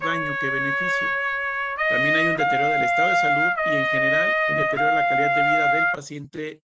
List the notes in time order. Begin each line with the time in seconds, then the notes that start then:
0.00 C#5
1.77 D#5
2.38 F5
3.56 D#5
4.76 F5